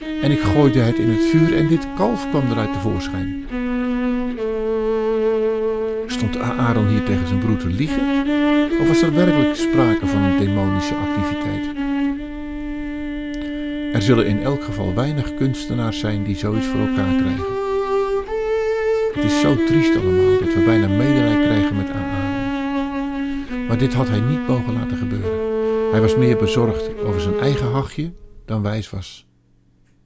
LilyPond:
\new Staff \with { instrumentName = "viola" } { \time 4/4 \tempo 4 = 69 dis'4 e'4 cis'2 | b4 a2 b4~ | b4 cis'8 d'8 e'8 d'8 e'8 cis'8 | d'4. cis'8 d'2~ |
d'2. c'4 | g'4 a'4 d'8 e'8 fis'8 e'8 | d'4 cis'2 b4~ | b4 a2 gis4 | }